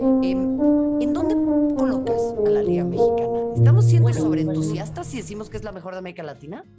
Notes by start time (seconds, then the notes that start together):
0.00 C4
0.58 D4
1.18 D#4
1.46 D4
1.75 C4
2.06 A#3
2.35 G#3
2.64 F3
2.96 A#3
3.55 A#2
4.14 D#3